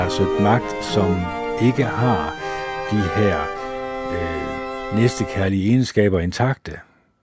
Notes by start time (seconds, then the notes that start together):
0.00 C4 D#4 G4 D#5
0.30 A#3
0.58 G#3 C5 F5
0.87 F3 G#4
1.18 A#3 D4 A#4
1.77 D#3 D#4 G5
2.36 D#4 G4 C5
2.97 B3 D5
3.55 C4 C5 E5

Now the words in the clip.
har søgt magt, som ikke har de her øh, næstekærlige egenskaber intakte,